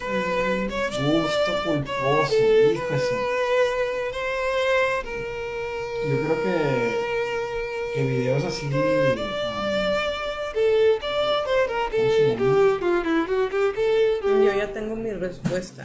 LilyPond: \new Staff \with { instrumentName = "violin" } { \time 4/4 \tempo 4 = 131 b'4. cis''8 d''2 | cis''4 a'4 b'2~ | b'4 c''2 ais'4~ | ais'1~ |
ais'2. c''4 | d''2. a'4 | d''4 c''8 ais'8 a'4 g'4 | f'8 e'8 fis'8 g'8 a'4 g'4 | }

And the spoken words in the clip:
Mm, Gusto culposo, hijo eso. Yo creo que, que videos así, um, ¿cómo se llaman? yo ya tengo mi respuesta.